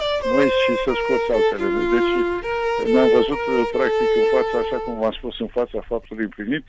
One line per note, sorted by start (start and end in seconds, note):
0.00 0.21 D5
0.21 0.87 C5
0.87 1.31 A#4
1.33 1.55 A4
1.59 2.42 F4
2.42 2.85 A#4
2.85 3.29 A4
3.31 3.72 A#4
3.72 5.03 A4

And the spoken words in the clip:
noi și să scoți altele. Deci, ne-am văzut uh, practic în fața, așa cum v-am spus, în fața faptului împlinit.